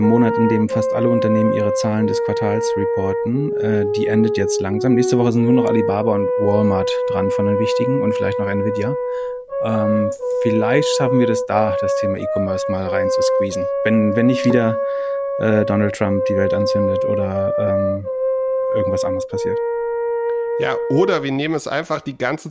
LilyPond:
\new Staff \with { instrumentName = "horn" } { \time 4/4 \tempo 4 = 90 ais'4 c''2 ais'4~ | ais'4 gis'2 fis'4 | ais'4 b'2.~ | b'2~ b'16 cis''4 b'8.~ |
b'4~ b'16 cis''4 dis''8 cis''8 c''8.~ | c''16 cis''2.~ cis''8. | c''2 d''4 c''4~ | c''4 ais'2. | }